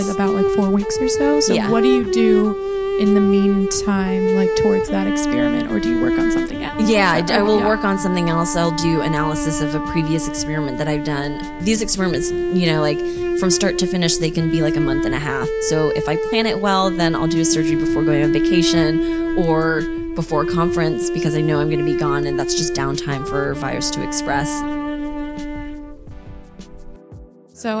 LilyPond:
\new Staff \with { instrumentName = "viola" } { \time 4/4 \tempo 4 = 74 g'4 a'4 g'8 fis'8 g'4~ | g'4 a'4 d'4 e'4 | d'1~ | d'2~ d'8. f'4~ f'16~ |
f'4.~ f'16 e'4 a'4~ a'16~ | a'8. e'2.~ e'16~ | e'4 f'2.~ | f'8 g'8 d'2. | }